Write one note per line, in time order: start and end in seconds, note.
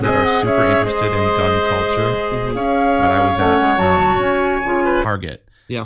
0.00 0.42 C4
0.00 3.36 G#4
0.00 0.45 D#5
0.00 0.23 G#5
0.23 0.44 F#5
0.42 0.83 C#4
0.42 0.85 C#5
0.42 0.83 E5
0.83 2.51 G#3
0.83 2.53 C5
0.83 2.51 D#5
2.53 3.37 C#4
2.53 4.84 C#5
2.53 3.37 F5
3.36 3.60 A3
3.36 3.77 C#4
3.36 3.78 F#5
3.60 3.77 G#3
3.77 4.18 F#3
3.77 4.61 F#4
3.77 4.20 A5
4.18 4.60 C#4
4.18 5.05 G#5
4.64 5.05 C#3
4.64 5.05 F4
4.84 5.05 B4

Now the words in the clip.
that are super interested in gun culture. hmm But I was at um Target Yeah.